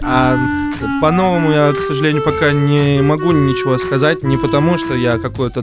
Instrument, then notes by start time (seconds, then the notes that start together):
clarinet
0.01 D4
0.78 C#4
1.05 B3
1.31 D4
1.59 G4
2.08 A4
2.94 G4
3.15 F#4
4.21 E4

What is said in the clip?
а по-новому я, к сожалению, пока не могу ничего сказать, не потому что я какую-то